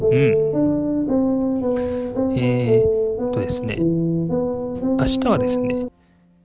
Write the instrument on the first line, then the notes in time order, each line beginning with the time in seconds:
tuba
0.00 A3
0.53 D4
1.08 C4
1.61 B3
2.15 C4
2.41 B3
2.65 A3
3.18 B3
3.77 E3
4.29 B3
4.81 C4
5.35 B3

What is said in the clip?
うん。えー、とですね、明日はですね、